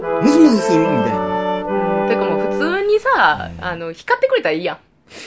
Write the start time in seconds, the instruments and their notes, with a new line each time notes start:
0.00 bassoon E3, trombone E4, saxophone G#4, clarinet B4
0.54 bassoon A3, saxophone A4, clarinet C5
0.82 bassoon G3
1.07 bassoon F#3, trombone D4, clarinet D5
1.64 bassoon G3, saxophone G4, clarinet B4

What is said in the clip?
ムズムズするみたいな。うん、てかもう普通にさ、うんあの、光ってくれたらいいやん。